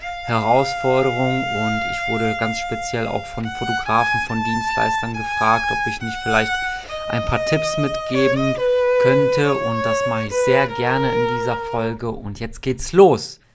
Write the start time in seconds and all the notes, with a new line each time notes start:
0.00 F5
3.44 F#5
3.85 G#5
4.28 A5
5.14 G#5
6.00 F#5
6.88 D#5
8.14 C#5
8.35 D#5
8.57 B4
9.43 C#5
10.30 B4
10.68 A#4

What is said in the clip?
Herausforderungen und ich wurde ganz speziell auch von Fotografen, von Dienstleistern gefragt, ob ich nicht vielleicht ein paar Tipps mitgeben könnte und das mache ich sehr gerne in dieser Folge und jetzt geht's los.